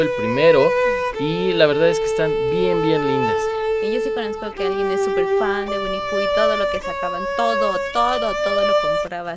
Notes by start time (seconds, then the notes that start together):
0.00 B4
1.14 A4
4.56 G4
5.67 D5
6.82 C#5
7.92 D5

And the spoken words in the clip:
el primero, y la verdad es que están bien, bien lindas. Y yo sí conozco que alguien es súper fan de Winnie Pooh y todo lo que sacaban, todo, todo, todo lo compraba.